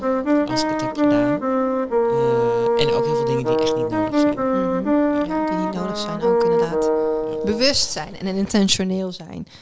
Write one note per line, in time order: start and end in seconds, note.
0.00 0.23 C4
0.24 0.47 D4
0.48 0.95 D#4
0.95 1.40 D4
1.40 1.87 C4
1.90 3.42 A#3
3.43 3.90 D#3
3.90 4.11 D#4
4.11 4.34 D4
4.36 4.83 C4
4.83 5.27 D4
5.27 5.74 D#4
5.74 6.20 G#3
6.20 6.66 A#3
6.69 7.63 D#3